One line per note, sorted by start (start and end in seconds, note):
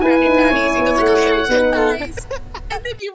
0.00 0.24 E4
0.00 1.48 E4
0.00 0.49 B4
0.00 0.99 G#5
0.24 0.49 D#4
0.49 0.76 C#4
0.49 1.48 C#5
0.78 0.99 B3
0.99 1.48 A3
0.99 1.99 F#5
1.48 1.97 B3
1.48 1.98 D#4
1.48 1.73 B4
1.75 1.99 A4